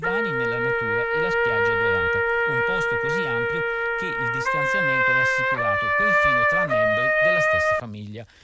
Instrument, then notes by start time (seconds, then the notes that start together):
trumpet
0.02 A#4
4.44 C5
5.56 D5
6.69 D#5